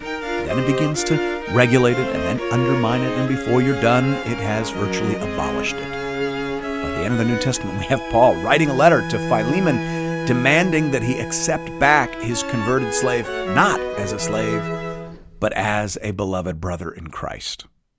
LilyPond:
<<
  \new Staff \with { instrumentName = "violin" } { \time 4/4 \tempo 4 = 127 g''8 f''8 dis''4 f''4 g''4 | f''8 dis''8 cis''4 dis''4 f''4~ | f''2 dis''2 | f''2 e''4 fis''4 |
gis''1~ | gis''1~ | gis''2 a''4 gis''4 | fis''8 e''8 dis''4 e''2 | }
  \new Staff \with { instrumentName = "violin" } { \time 4/4 ais'4 c''4 ais'2 | c''4 ais'4. gis'4.~ | gis'4 ais'2 gis'4~ | gis'2. b'4~ |
b'1~ | b'1~ | b'2 cis''4 gis'4 | cis''4 b'2. | }
  \new Staff \with { instrumentName = "viola" } { \time 4/4 dis'8 f'8 g'4 f'4 dis'4 | c'4 f'4 dis'4 cis'4~ | cis'2. c'4 | cis'2. dis'4 |
e'1~ | e'1~ | e'1 | fis'4. gis'16 a'16 gis'2 | }
  \new Staff \with { instrumentName = "cello" } { \time 4/4 dis'8 d'8 c'4 d'4 dis'4 | a4 ais4 c'4 cis'4~ | cis'8 c'8 ais8 gis8 fis4 gis4 | cis2 cis'4 b4 |
e'2 e2~ | e1~ | e4 e'4 cis'4 b4 | a8 fis8 b8 b,8 e2 | }
>>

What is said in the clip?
Then it begins to regulate it and then undermine it, and before you're done, it has virtually abolished it. By the end of the New Testament, we have Paul writing a letter to Philemon demanding that he accept back his converted slave not as a slave, but as a beloved brother in Christ.